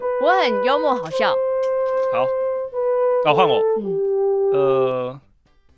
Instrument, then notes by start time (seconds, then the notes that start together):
horn
0.00 B4
1.10 C5
2.72 B4
3.27 A4
3.84 G4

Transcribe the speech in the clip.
我很幽默好笑。好，哦，换我。嗯，呃，